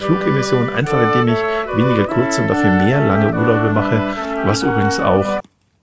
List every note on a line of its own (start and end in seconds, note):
0.00 0.82 G3
0.00 0.83 G4
0.00 0.83 B4
0.00 0.81 D5
0.81 1.64 A4
0.81 1.26 D5
0.81 1.22 F#5
0.87 1.25 D3
1.25 1.66 A3
1.25 1.66 C#5
1.25 1.68 E5
1.64 2.08 B3
1.64 2.06 F#4
1.64 2.07 B4
1.64 2.07 D5
2.06 2.49 C#4
2.06 2.47 E4
2.06 3.12 A4
2.06 2.49 E5
2.49 2.91 D4
2.49 2.89 D4
2.49 2.90 F#5
2.89 3.33 A3
2.89 3.31 C#4
2.89 3.32 E5
3.12 3.32 G4
3.32 3.55 B3
3.32 4.16 D4
3.32 3.74 F#4
3.32 3.73 D5
3.57 3.75 A3
3.74 4.16 G3
3.74 4.16 B4
3.74 4.57 E5
4.16 4.60 A3
4.16 5.21 C#4
4.16 4.36 A4
4.36 4.57 G4
4.59 5.01 A#3
4.59 5.20 F#4
4.59 5.00 F#5
5.00 5.19 B3
5.00 5.40 D5
5.19 5.40 G3
5.19 5.40 B3
5.19 5.40 B4